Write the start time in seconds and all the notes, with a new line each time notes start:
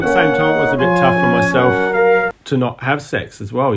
0.00 A#3 C#4 C#5 F#5
0.39 D#4
0.77 F3 F4 G#5
1.16 C#4
1.54 F#3 A#4 F#5
1.93 A#4 F5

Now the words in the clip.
at the same time it was a bit tough for myself to not have sex as well.